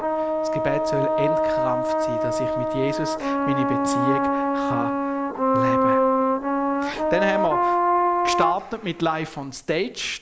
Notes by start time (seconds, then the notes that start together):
0.00 D#4
3.19 C#4
5.37 C4
6.40 C#4
6.97 D#4
7.50 F4